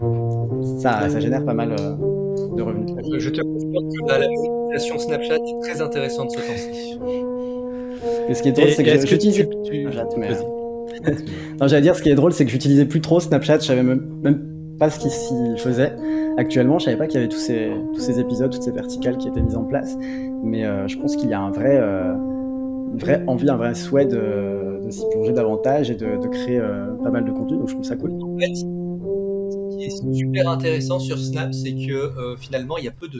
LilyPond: \new Staff \with { instrumentName = "tuba" } { \time 4/4 \tempo 4 = 60 ais,8 c8 d4 g8 f8 dis4 | ais2. b4 | ais4 gis4 ais4 dis4~ | dis2. ais4 |
dis'2 b4 c'4~ | c'4 d'4 c'4 f4 | g4 a4 b4 c'4 | f4 g4 c2 | }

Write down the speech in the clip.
ça, ça génère pas mal de revenus. Je, te confirme que la, la monétisation Snapchat est très intéressante ce temps-ci. Mais ce qui est drôle, c'est que j'utilisais. Tu... non, j'allais dire, ce qui est drôle, c'est que j'utilisais plus trop Snapchat. Je savais même, même pas ce qu'il s'y faisait. Actuellement, je savais pas qu'il y avait tous ces, tous ces épisodes, toutes ces verticales qui étaient mises en place. Mais euh, je pense qu'il y a un vrai, euh, une vraie envie, un vrai souhait de, de s'y plonger davantage et de, de créer euh, pas mal de contenu. Donc, je trouve ça cool. En fait, ce qui est super intéressant sur Snap, c'est que finalement, il y a peu de